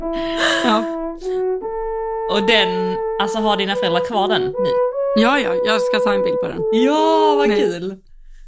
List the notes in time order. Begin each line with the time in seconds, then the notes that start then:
0.00 E4
1.21 F#4
1.61 A4
3.71 B4
4.13 F#4
4.53 B4
4.92 C#5
5.33 B4
6.55 A4
6.94 G#4